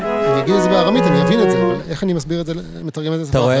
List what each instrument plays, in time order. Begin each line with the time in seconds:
0.00 cello G#3, saxophone B3, violin G#4, clarinet E5
0.22 cello A#3, saxophone C#4
0.45 cello B3, saxophone D#4, violin F#4, clarinet D#5
0.69 violin B4
0.90 cello F3, saxophone G#4, clarinet C#5
1.33 cello F#3, saxophone F#4, violin A#4
1.56 saxophone F4